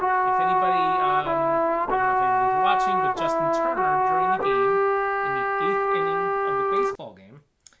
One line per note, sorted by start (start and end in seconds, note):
0.00 1.25 F#4
1.25 1.88 E4
1.90 3.16 F#4
3.16 3.76 E4
3.76 4.40 F#4
4.41 6.94 G4